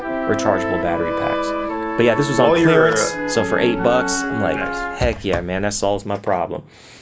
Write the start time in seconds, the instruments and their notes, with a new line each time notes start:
0.00 bassoon C4, clarinet E4, oboe G4, flute E5
0.42 oboe A4
0.86 bassoon G#3, oboe B4, flute D5
1.68 bassoon A3, oboe A4, flute C#5
2.53 bassoon E3, flute B4
2.92 oboe G#4
3.13 clarinet D4
3.34 bassoon F#3, clarinet C#4, flute A4
3.78 oboe F#4
4.17 bassoon C#3, flute G#4
4.58 oboe F4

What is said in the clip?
rechargeable battery packs. But yeah, this was on While clearance, uh, so for eight bucks, I'm like, Nice. heck yeah, man, that solves my problem.